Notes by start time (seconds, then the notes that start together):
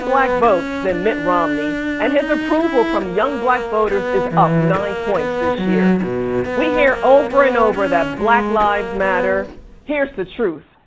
0.00 B3
0.46 C#4
0.91 D4
2.19 D#4
2.61 E4
3.02 A#3
3.89 B3
4.31 E3
4.76 A#3
5.15 B3
5.57 F#3
6.02 B2
6.45 B3
6.88 A#3
7.31 B3
7.74 C#4
8.17 G#3
8.62 A#3
9.01 B3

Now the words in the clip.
black votes than Mitt Romney, and his approval from young black voters is up nine points this year. We hear over and over that Black Lives Matter. Here's the truth